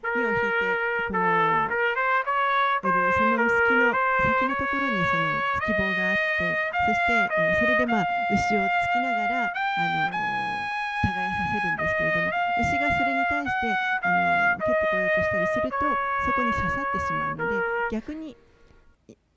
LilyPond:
\new Staff \with { instrumentName = "trumpet" } { \time 4/4 \tempo 4 = 107 ais'2 a'4 ais'8 c''8 | cis''4 c''4 ais'4 c''4 | cis''2 dis''2 | f''4 dis''4 f''2~ |
f''4 g''4 gis''2~ | gis''4 dis''4 f''2 | fis''4 f''4 dis''2 | cis''2. ais'4 | }